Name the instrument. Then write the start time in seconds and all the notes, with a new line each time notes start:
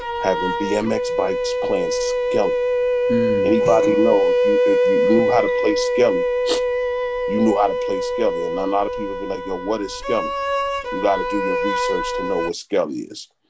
violin
0.00 A#4
0.85 B4
10.02 C#5
10.84 B4